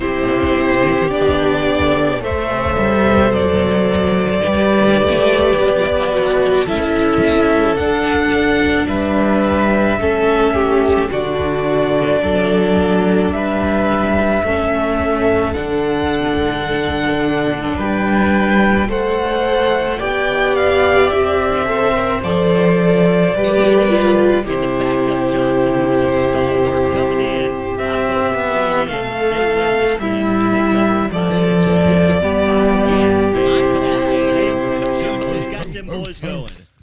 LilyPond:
<<
  \new Staff \with { instrumentName = "violin" } { \time 4/4 \tempo 4 = 54 c''4 d''4 e''4 d''4~ | d''2 e''4 fis''4 | e''2 d''2 | e''2 fis''2 |
g''4 fis''4 g''8 f''8 e''4 | d''2 c''2~ | c''4 e''4 f''4 e''4 | d''2 c''2 | }
  \new Staff \with { instrumentName = "violin" } { \time 4/4 g'2 c''2 | b'2 a'2 | b'4 a'8 g'8 fis'4 a'4 | b'4 a'2. |
b'4 c''4 d''4. c''8~ | c''4 b'4 g'2~ | g'2 a'4 e'4 | a'4 g'2. | }
  \new Staff \with { instrumentName = "viola" } { \time 4/4 e'4 d'4 a'2 | g'4. fis'8 e'4 d'4~ | d'4 cis'4 d'2~ | d'4 cis'4 d'2~ |
d'4 a'4 g'4. a'16 ais'16 | a'4 g'8 f'8 e'2~ | e'4 c'2.~ | c'4 b4 e'2 | }
  \new Staff \with { instrumentName = "cello" } { \time 4/4 c'4 b4 a8 g8 fis4 | g8 a8 b4 cis'4 d'4 | g4 a4 d4 fis4 | g4 a4 d2 |
g4 a4 b4 c'4 | f4 g4 c2~ | c4 c'8 b8 a4 g4 | f4 g4 c2 | }
>>